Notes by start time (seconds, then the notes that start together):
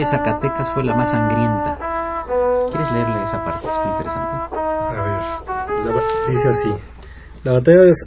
0.00 D4
0.40 E4
0.88 D4
1.80 E4
2.27 B3
2.72 E4
3.65 D#4
4.05 E4
4.55 D#4
4.95 E4
5.47 F#4
5.67 G#4
5.89 A4
6.33 G#4